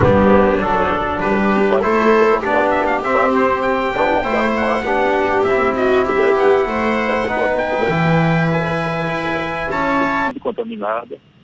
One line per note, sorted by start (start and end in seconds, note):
0.00 0.60 G3
0.00 0.58 B3
0.00 1.20 D4
0.00 0.60 G4
0.58 1.21 F#3
0.58 1.79 D4
0.58 1.20 A4
1.20 1.82 G3
1.20 1.81 G4
1.20 1.80 B4
1.81 2.43 A3
1.81 2.42 E4
1.81 2.39 A4
1.81 2.42 C5
2.39 3.03 B3
2.39 3.03 D4
2.39 4.21 G4
2.39 2.70 D5
2.70 2.85 E5
2.86 3.01 F5
3.03 3.94 C4
3.03 3.33 E5
3.35 3.61 C5
3.61 4.52 G5
3.94 4.24 B3
3.94 4.23 D4
4.22 4.81 A3
4.22 4.84 E4
4.22 4.83 C5
4.56 5.43 F#5
4.81 5.42 B3
4.81 5.47 D4
4.81 5.75 G4
5.43 6.35 C4
5.43 5.73 E5
5.49 7.27 E4
5.76 6.05 F#4
5.76 6.06 D#5
6.05 6.66 G4
6.05 6.37 E5
6.35 6.65 B3
6.35 7.57 F#5
6.65 7.26 A3
6.65 7.28 C5
7.26 7.87 B3
7.26 7.88 D#4
7.26 9.70 B4
7.57 8.48 G5
7.88 9.07 E3
7.88 10.31 E4
8.52 9.71 G#5
9.07 9.68 E4
9.71 10.31 C#4
9.71 10.31 C#5
9.71 10.31 A5